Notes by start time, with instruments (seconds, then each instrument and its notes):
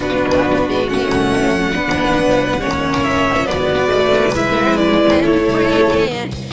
0.00 cello B3, viola D4, violin F#4 B4
0.88 cello A3, viola C#4, violin F#5
1.73 cello B3, viola D4, violin B4
2.59 cello A#3, viola C#4, violin C#5
3.03 violin E5
3.46 cello B3, viola F#4, violin B4 D5
3.92 cello A3
4.33 cello G#3, viola E4, violin E5
4.76 violin D5
5.20 cello A3, violin A4 C#5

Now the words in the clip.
Crime of being and praying for I left the grocery store, memory in.